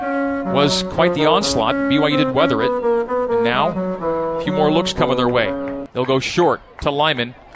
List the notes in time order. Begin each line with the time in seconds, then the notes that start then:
0.00 C#4
0.44 F#3
0.95 F3
1.17 D#3
1.39 C#3
1.64 C#4
2.10 C4
2.34 C#4
2.58 B3
2.81 A#3
3.07 B3
3.27 A#3
3.52 G#3
3.74 F#3
3.99 E3
4.44 F#3
4.94 B2
5.40 C#3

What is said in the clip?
was quite the onslaught. BYU did weather it. And now, a few more looks coming their way. They'll go short to Lyman